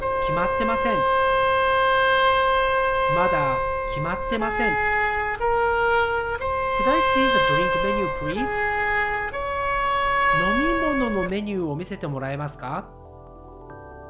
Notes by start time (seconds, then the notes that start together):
0.00 C5
4.39 G#4
5.39 A#4
6.39 C5
8.35 G#4
9.32 C#5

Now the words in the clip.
決まってません。まだ決まってません。Could I see the drink menu, please? 飲み物のメニューを見せてもらえますか？